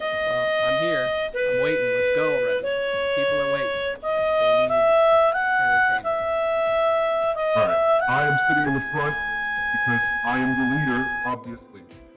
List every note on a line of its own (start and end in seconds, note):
0.00 1.30 D#5
1.33 2.63 B4
2.63 3.96 C#5
4.02 4.68 D#5
4.68 5.33 E5
5.33 5.99 F#5
6.03 7.35 E5
7.35 7.67 D#5
7.67 8.00 E5
8.00 8.65 F#5
8.65 11.32 G#5